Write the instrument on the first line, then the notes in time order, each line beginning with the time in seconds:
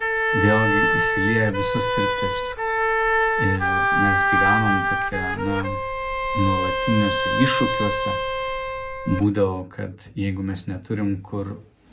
oboe
0.00 A4
1.52 B4
2.57 A4
3.59 G4
5.11 G#4
5.37 A#4
5.63 C5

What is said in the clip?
vėlgi įsilieja visas sritis. Ir mes gyvenom tokia, na, nuolatiniuose iššūkiuose. Būdavo, kad jeigu mes neturim kur